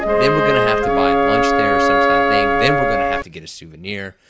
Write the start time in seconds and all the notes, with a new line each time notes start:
0.00 G#3 G#4 D#5
0.08 C5
0.81 C#4 F5
0.87 C#5